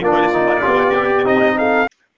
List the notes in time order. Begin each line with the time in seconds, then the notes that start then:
0.00 A#3 D4 F4 D5
0.33 D#4
0.60 F4 G4
0.66 B3
0.94 G4
1.24 C4 D#4 D#5
1.57 A4 F5